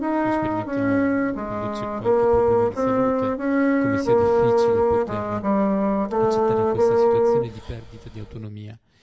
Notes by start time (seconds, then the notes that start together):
0.00 D#4
0.66 C#4
1.35 G#3
2.03 A#3
2.75 C4
3.37 C#4
4.05 A#3
5.07 G#3
5.41 G3
6.10 A3
6.76 A#3